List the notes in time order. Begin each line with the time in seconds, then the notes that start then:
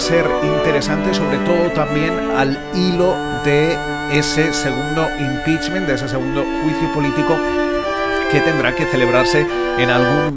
0.00 B3 D4 F#4 D5
0.42 A3
0.82 G3 B4 E5
1.67 A3 C#4 A4
2.49 D3 D4 F#5
4.96 D4
6.15 C#4 E4 A5
7.01 D4 F4 D5
7.84 E4 G4 G5
8.22 C5
8.65 F4 A5
9.47 B3 D5 G5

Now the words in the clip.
ser interesante, sobre todo también al hilo de ese segundo impeachment, de ese segundo juicio político que tendrá que celebrarse en algún